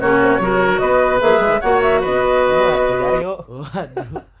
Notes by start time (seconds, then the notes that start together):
0.00 A#3 C#4 F#4 C#5
0.39 F#3 F#4 A#4
0.78 B3 B4 D#5
1.19 A#3 G#4 E5
1.40 G#3
1.60 A#3 F#4 C#5 F#5
1.81 E5
2.00 B3 B4 D#5